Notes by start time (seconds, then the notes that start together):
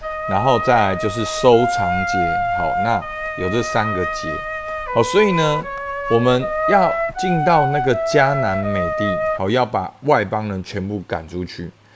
0.01 D#5
1.50 F5
3.00 D#5
4.86 B4
5.62 C#5
6.39 D#5
6.73 E5
7.14 F#5
7.90 E5
8.62 D#5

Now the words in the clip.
然后再来就是收藏节。好，那有这三个节。好，所以呢，我们要进到那个迦南美地，好，要把外邦人全部赶出去。